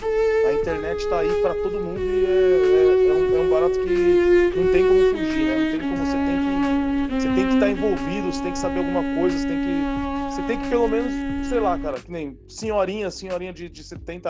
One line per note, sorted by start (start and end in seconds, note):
0.01 0.66 A4
0.67 1.96 G#4
1.96 3.87 F#4
3.87 4.51 F4
4.52 5.13 F#4
5.13 5.78 D#4
5.81 7.09 C#4
7.09 7.73 C4
7.75 11.94 C#4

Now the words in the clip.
A internet está aí para todo mundo e é, é, é, um, é um barato que não tem como fugir, né? Não tem como, você tem que você tem que estar tá envolvido, você tem que saber alguma coisa, você tem que. Você tem que, pelo menos, sei lá, cara, que nem senhorinha, senhorinha de, de 70